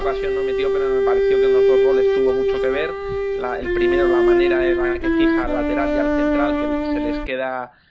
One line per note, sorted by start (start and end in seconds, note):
0.00 3.62 G4
3.63 5.00 F4
5.02 5.45 E4
5.45 7.27 D4